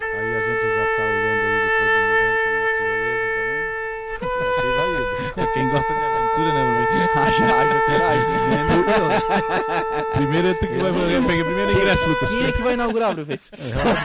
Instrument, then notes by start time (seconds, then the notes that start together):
oboe
0.00 A4
4.20 B4
5.36 A4
11.20 B4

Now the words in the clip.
Aí a gente já está olhando aí depois do Mirante uma tirolesa também. E assim vai indo. Pra quem gosta de aventura, né, Bruno? haja, haja coragem. né? Menos eu, né? Primeiro é tu que vai eu peguei primeiro ingresso, Lucas. Quem é que vai inaugurar, prefeito?